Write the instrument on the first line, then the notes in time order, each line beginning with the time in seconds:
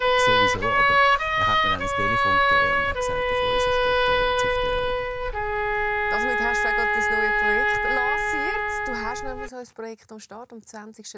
oboe
0.00 B4
0.61 C#5
1.19 D#5
1.79 C#5
2.94 B4
5.33 G#4